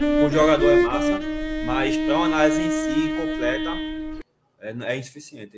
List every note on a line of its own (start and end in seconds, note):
0.00 0.30 D4
0.32 0.59 D#4
0.59 0.89 F4
0.91 1.19 D4
1.19 4.19 D#4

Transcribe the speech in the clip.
Por jogador é massa, mas para uma análise em si completa é, é insuficiente.